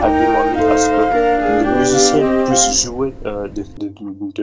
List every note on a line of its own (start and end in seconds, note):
0.00 1.10 D#4
0.00 0.56 D#4
0.00 0.57 A#4
0.00 0.54 G5
0.54 1.11 A3
0.54 1.11 C5
0.54 1.63 F5
1.11 1.65 A#3
1.11 2.21 D4
1.11 1.38 A#4
1.39 1.64 G#4
1.63 2.73 G4
1.63 1.90 G5
1.70 2.22 B3
1.92 2.19 F5
2.19 2.75 C4
2.19 2.77 C4
2.19 2.46 D#5
2.49 2.76 F5